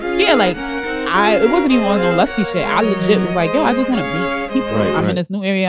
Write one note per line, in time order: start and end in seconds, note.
0.00 0.29 C#4
0.00 0.28 F4
0.00 0.56 G#4
0.00 0.53 F5
0.28 0.54 B3
0.28 0.54 D#4
0.53 0.82 A#3
0.53 0.82 C#4
0.53 1.12 A#4
0.53 1.09 F#5
0.83 1.12 C4
0.83 1.11 D#4
1.12 1.69 C#4
1.12 1.40 F4
1.12 1.41 G#4
1.12 1.68 F5
1.40 1.68 F#4
1.40 1.68 A#4
1.68 2.26 C4
1.68 2.23 G#4
1.68 2.24 C5
1.68 1.96 D#5
1.96 2.23 F5
2.23 2.55 A#3
2.23 3.35 A#4
2.23 3.37 C#5
2.23 2.51 F#5
2.53 2.82 G#3
2.53 2.81 F5
2.82 3.36 F#3
2.82 3.93 D#5
3.36 3.92 G#3
3.36 4.76 G#4
3.36 3.92 C5
3.92 4.48 C#4
3.92 4.48 C#5
3.92 4.48 F5
4.48 5.04 G#3
4.48 5.04 C5
4.48 5.05 D#5
4.76 5.04 F#4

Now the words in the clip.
yeah, like I it wasn't even on no lusty shit. I legit was like, yo, I just want to meet people. Right, I'm in this new area.